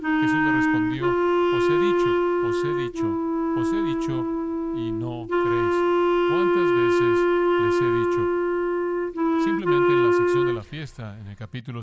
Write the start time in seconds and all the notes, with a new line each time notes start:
0.00 D#4
0.99 F4
2.91 E4
5.29 F4
9.13 E4
9.63 F4